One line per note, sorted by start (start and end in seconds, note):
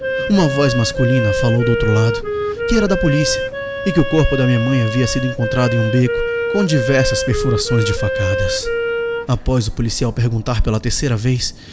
0.00 0.32 C5
0.32 0.94 C#5
0.94 1.58 C5
1.58 2.22 A#4
2.22 2.54 G#4
2.56 2.86 A#4
2.86 3.50 C5
3.51 5.38 C#5
5.38 6.01 C5
6.04 6.68 A#4
6.68 7.29 C5
7.29 7.61 G#4
7.65 7.96 A#4
7.96 8.60 C5
8.62 9.26 A#4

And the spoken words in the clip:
uma voz masculina falou do outro lado que era da polícia e que o corpo da minha mãe havia sido encontrado em um beco com diversas perfurações de facadas. Após o policial perguntar pela terceira vez,